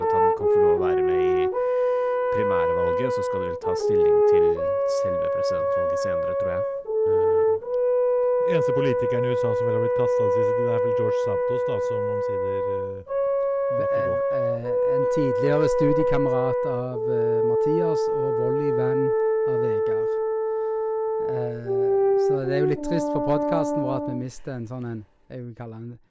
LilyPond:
\new Staff \with { instrumentName = "horn" } { \time 4/4 \tempo 4 = 79 a'8 gis'8 fis'4 b'2~ | b'8. a'16 gis'4 cis''2~ | cis''4 a'4 b'2~ | b'1~ |
b'4~ b'16 cis''2 b'8.~ | b'2~ b'16 a'4.~ a'16~ | a'1~ | a'8 g'4 fis'8 d'2 | }